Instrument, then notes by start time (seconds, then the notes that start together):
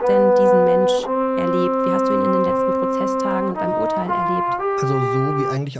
trombone
0.00 B3
1.05 C4
3.55 D#4
4.08 F4
4.59 G4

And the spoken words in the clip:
denn diesen Mensch erlebt? Wie hast du ihn in den letzten Prozesstagen und beim Urteil erlebt? Also so wie eigentlich